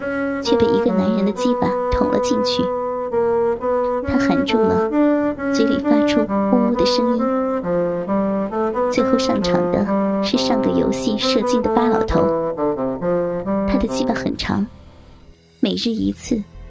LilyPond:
\new Staff \with { instrumentName = "bassoon" } { \time 4/4 \tempo 4 = 134 cis'4 ais4 fis4 b4~ | b2. ais4 | b4 cis'4 a4 d'4 | cis'4 d'4 g4 b4 |
c'4 f4 g4 a8 b8 | c'4 f4 g4 c4~ | c4 c'8 b8 a4 e4 | d8 c8 f4 g4 c4 | }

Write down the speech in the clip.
却被一个男人的鸡巴捅了进去。他含住了，嘴里发出呜呜的声音。最后上场的是上个游戏射精的巴老头。他的鸡巴很长，每日一次，